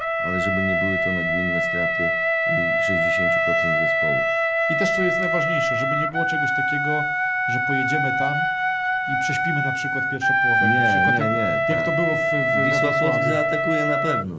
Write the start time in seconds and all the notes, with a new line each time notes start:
0.00 E5
6.13 F#5
10.20 G5
11.20 E5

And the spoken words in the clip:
ale żeby nie były to nagminne straty i 60% zespołu. I też to jest najważniejsze, żeby nie było czegoś takiego, że pojedziemy tam i prześpimy na przykład pierwszą połowę. Nie, nie, jak, nie, Jak tak. to było w, w Wisła Płock zaatakuje na pewno.